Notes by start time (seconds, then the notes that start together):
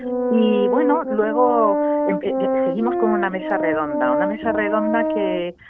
0.00 B3
1.03 C4
1.20 D4
2.23 C4
2.76 F4
3.31 D#4
3.83 D4
4.35 D#4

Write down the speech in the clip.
Y bueno, luego seguimos con una mesa redonda, una mesa redonda que,